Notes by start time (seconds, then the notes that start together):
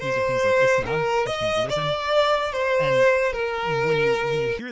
0.00 C5
0.85 A#4
1.26 D#5
1.69 D5
2.52 C5
3.32 A#4